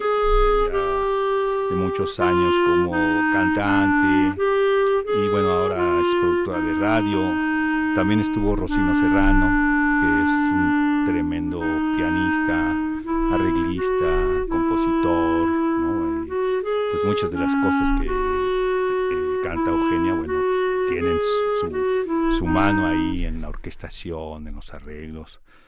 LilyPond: \new Staff \with { instrumentName = "clarinet" } { \time 4/4 \tempo 4 = 83 gis'4 g'2 f'4 | dis'4 d'4 g'4 gis'4 | f'4 dis'2. | d'1 |
dis'2 e'4 fis'4 | e'2~ e'8 fis'8 gis'4 | cis'4 fis'2 e'4 | fis'4 gis'4 fis'8 e'8 dis'4 | }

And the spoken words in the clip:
eh, ya de muchos años como cantante y bueno, ahora es productora de radio. También estuvo Rocino Serrano, que es un tremendo pianista, arreglista, compositor, ¿no? Eh, pues muchas de las cosas que eh, canta Eugenia, bueno, tienen su, su mano ahí en la orquestación, en los arreglos.